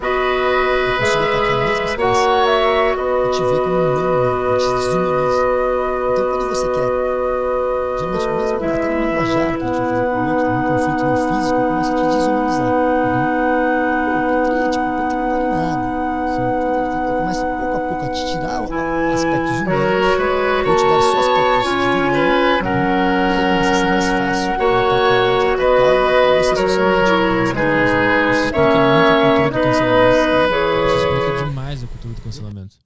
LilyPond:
<<
  \new Staff \with { instrumentName = "flute" } { \time 4/4 \tempo 4 = 61 dis''4 e''4 fis''8 e''8 dis''4~ | dis''1~ | dis''8. e''4 fis''2~ fis''16~ | fis''1~ |
fis''2. gis''4 | cis''4 a''4 gis''4 fis''4~ | fis''2 dis''4 cis''4 | b'4 e''4 dis''4 cis''4 | }
  \new Staff \with { instrumentName = "oboe" } { \time 4/4 b'2 cis''4 b'4~ | b'1~ | b'1~ | b'1~ |
b'1 | ais'8 b'8 cis''4. b'8 ais'4~ | ais'4 cis''4 b'4 ais'4 | gis'4 cis''4 b'2 | }
  \new Staff \with { instrumentName = "clarinet" } { \time 4/4 fis'4 gis'4 fis'2~ | fis'1~ | fis'8. e'4. dis'4.~ dis'16~ | dis'1~ |
dis'2. e'4 | fis'2 f'4 cis'4~ | cis'4 fis'2~ fis'8 e'8 | dis'4 cis'4 dis'4 gis'4 | }
  \new Staff \with { instrumentName = "bassoon" } { \time 4/4 b4 gis4 ais4 b4~ | b1~ | b16 a8 gis8 e8 b2~ b16~ | b1~ |
b2. e4 | fis8 gis8 ais8 b8 cis'4 fis4~ | fis4 ais4 b4 fis4 | gis4 ais4 b4 e4 | }
>>